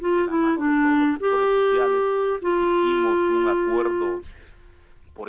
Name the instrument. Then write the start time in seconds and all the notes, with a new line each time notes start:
clarinet
0.00 F4
0.28 E4
0.57 D4
1.19 G4
2.41 F4